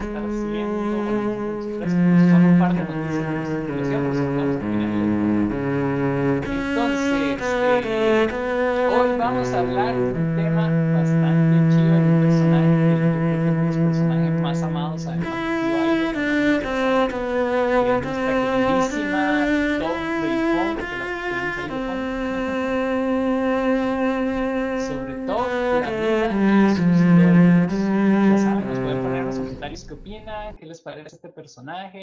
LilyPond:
\new Staff \with { instrumentName = "cello" } { \time 4/4 \tempo 4 = 65 gis2 f4 dis4 | cis4 gis,4 cis4 cis'4 | b8 a8 b4 b,4 e4~ | e1~ |
e8 e'4 d'8 c'8 b4 c'8~ | c'8 d'4 e'4 f'4 c'8~ | c'2.~ c'8 b8 | a8 g8 f4 g4 c4 | }